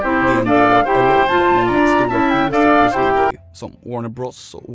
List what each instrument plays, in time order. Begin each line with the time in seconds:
0.00 bassoon C4, clarinet E4, oboe G4, flute C5
0.44 bassoon D4, clarinet A4, oboe D5, flute F5
0.84 bassoon E4, clarinet G4, oboe C5, flute G5
1.27 bassoon F4, clarinet F4, flute A5
1.66 bassoon D4, oboe D5, flute A#5
2.08 bassoon C#4, clarinet E4, oboe E5, flute A5
2.29 flute G5
2.48 bassoon D4, clarinet A4, oboe D5, flute F5
2.91 bassoon E4, clarinet G4, oboe C5, flute G5
3.15 oboe A#4